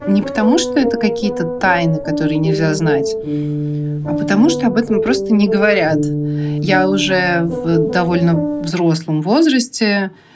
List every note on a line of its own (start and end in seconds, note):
0.01 0.21 D4
0.22 0.39 C#4
0.39 0.80 B3
0.82 1.22 A#3
1.22 1.62 B3
1.65 2.04 C#4
2.04 2.43 D4
2.43 2.83 G3
2.83 3.23 A3
3.23 4.04 D3
4.05 4.45 D4
4.45 4.85 B3
4.88 5.05 A3
5.05 5.46 G3
5.46 5.86 A3
5.89 6.69 D3
6.69 7.07 D4
7.07 7.48 C#4
7.49 7.70 B3
7.71 7.89 A3
7.89 8.09 B3
8.11 8.31 C#4
8.33 8.71 D4